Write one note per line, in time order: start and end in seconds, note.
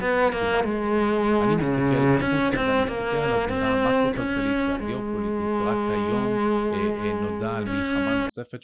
0.00 0.32 B3
0.32 0.64 A#3
0.64 1.59 G#3
1.60 2.21 C#3
2.21 2.52 C#4
2.55 2.87 C4
2.87 3.49 A#3
3.49 4.13 C4
4.16 4.79 C#4
4.79 7.66 G#3
7.66 8.29 C#4